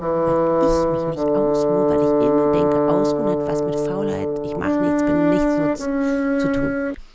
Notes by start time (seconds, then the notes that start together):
0.00 E3
1.14 D3
4.62 D4
5.78 C#4